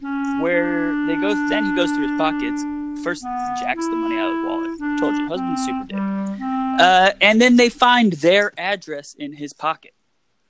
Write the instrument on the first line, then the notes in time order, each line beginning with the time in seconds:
clarinet
0.00 C#4
0.49 D4
3.19 B3
3.73 E4
4.77 D4
5.31 C4
5.87 G3
6.37 C4